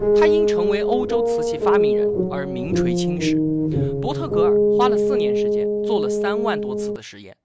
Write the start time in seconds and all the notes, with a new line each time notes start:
0.00 G#3
1.10 A#3
1.60 G#3
2.15 F#3
2.71 F3
3.17 D#3
3.74 C#3
4.30 G#3